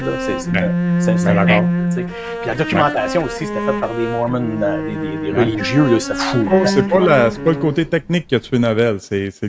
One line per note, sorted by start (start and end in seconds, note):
0.00 0.44 C4
0.45 2.08 F3
2.08 2.52 A#3
2.55 2.75 D#4
2.75 2.97 D4
2.97 3.19 C4
3.20 3.40 A#3
3.40 3.83 G#3
3.83 4.27 A#3
4.28 5.58 D#3
5.58 6.02 C4
6.02 6.45 C#4
6.45 6.89 G3
6.91 7.35 G#3
7.35 7.79 C#3